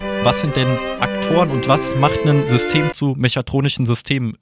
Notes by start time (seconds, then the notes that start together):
0.00 G3 G4 B4 D5
0.46 C4 C5 D#5
0.98 G3 B4 D5
1.26 F4
1.46 C3 E4 G4 C5
1.97 A3 A4
2.45 D4 F4 F5
2.69 B4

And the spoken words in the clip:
Was sind denn Aktoren und was macht ein System zu mechatronischen Systemen?